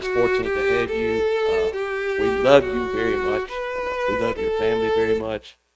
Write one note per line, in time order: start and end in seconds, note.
0.02 0.43 F#4
0.43 0.87 G4
0.87 1.72 A4
1.72 2.59 G4
2.60 3.47 F#4
3.48 4.35 B4
4.36 5.21 A4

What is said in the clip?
is fortunate to have you. Uh, we love you very much. We love your family very much.